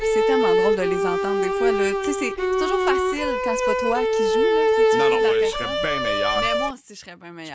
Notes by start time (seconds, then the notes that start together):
0.00 A4
0.79 G4
2.37 F#4
3.17 B4
3.94 A4
5.52 D5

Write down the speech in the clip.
Puis c'est tellement drôle de les entendre des fois. Tu sais, c'est c'est toujours facile quand c'est pas toi qui joues là, si tu non, non, de la moi, je serais bien meilleur. Mais moi aussi, je serais bien meilleure.